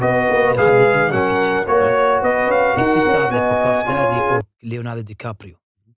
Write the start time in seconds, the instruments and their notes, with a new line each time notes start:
0.00 tuba B3, trombone F#4, horn B4, trumpet D#5
0.29 tuba A#3
0.57 tuba G#3, trombone G#4, trumpet F5
1.10 tuba F#3, trombone C#4, horn A#4, trumpet F#5
1.66 tuba A#3, trombone F#4, trumpet C#5, horn C#5
2.21 tuba B3, horn B4, trumpet D#5
2.46 tuba C#4, trumpet F5
2.76 tuba D#4, horn A#4, trumpet F#5
3.06 tuba C#4
3.29 tuba B3, horn D#5, trumpet G#5
3.85 tuba C#4, trombone F4, horn C#5
4.15 horn G#4